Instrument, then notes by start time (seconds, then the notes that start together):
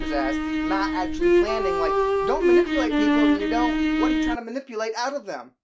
viola
0.00 D#4
1.21 F4
1.46 G4
2.40 F4
2.65 D#4
2.89 D4
3.40 D#4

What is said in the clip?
his ass. Not actually planning. Like, don't manipulate people, and you don't. What are you trying to manipulate out of them?